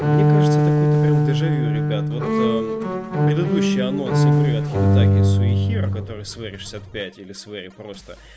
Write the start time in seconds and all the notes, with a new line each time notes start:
0.00 D3
2.24 A3
2.82 F#3
3.14 D3
3.44 G3
4.09 D3
4.72 G2